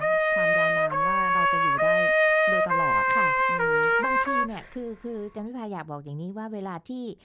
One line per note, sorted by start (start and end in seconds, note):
0.00 0.90 D#5
0.90 1.77 C#5
1.77 2.67 D#5
2.69 3.59 C5
3.59 4.02 A#4
4.02 4.25 C5
4.25 4.47 C#5